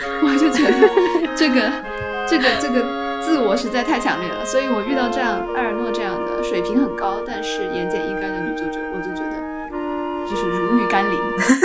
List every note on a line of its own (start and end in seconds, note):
0.00 0.30 C#4
0.00 0.57 G#4
0.00 1.21 C#5
0.00 0.61 F5
0.31 0.60 C4
0.57 1.20 A#3
0.57 0.88 F#4
0.57 0.90 F#5
0.90 1.20 F4
0.90 1.21 A#5
1.21 1.82 C4
1.21 1.82 D#4
1.21 1.82 D#5
1.21 2.11 G#5
1.82 2.41 G#3
1.82 4.85 G#4
1.82 2.42 C5
2.11 2.41 F#5
2.41 3.63 C#4
2.41 3.63 C#5
2.41 3.62 F5
3.62 4.83 G#3
3.62 5.43 C5
3.62 4.83 D#5
4.83 5.44 A3
4.83 7.27 F4
4.83 5.46 F5
5.43 7.28 A#3
5.43 10.28 A#4
5.43 7.26 D5
7.26 9.07 D#3
7.26 9.69 D#4
7.26 9.38 G5
9.07 9.68 D#4
9.40 9.70 G#5
9.69 10.30 D4
9.69 11.50 F4
9.69 11.50 A#5
10.28 11.50 A#3
10.28 11.50 D5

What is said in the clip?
我就觉得这个这个这个自我实在太强烈了，所以我遇到这样艾尔诺这样的水平很高，但是言简意赅的女作者，我就觉得就是如遇甘霖，